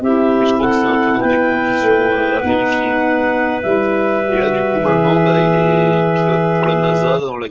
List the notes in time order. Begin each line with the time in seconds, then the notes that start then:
0.00 C4 E4 G4 E5
0.59 A4 F#5
1.20 B3 B4 G5
1.81 A3
2.39 B3 D#4 F#5
3.62 G3 E4 E5
4.23 F#4
4.80 E3 G#4